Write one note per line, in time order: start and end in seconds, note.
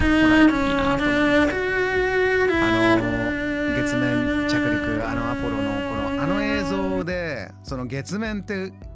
0.00 0.50 D#4
0.50 0.99 C#4
0.99 1.49 D4
1.50 2.49 F#4
2.49 2.99 E4
2.99 4.99 D4
5.03 7.02 C#4